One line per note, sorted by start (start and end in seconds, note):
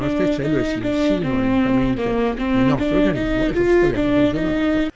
0.00 0.39 D4
0.43 0.81 D#4
0.82 1.21 D4
1.22 1.97 C4
1.97 2.36 A#3
2.38 2.77 C4
2.78 3.13 D4
3.13 3.52 D#4
3.54 3.93 F4
3.95 4.34 D4
4.34 4.90 D#4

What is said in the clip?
nostre cellule, si insinua lentamente nel nostro organismo e poi ci troviamo da un giorno all'altro,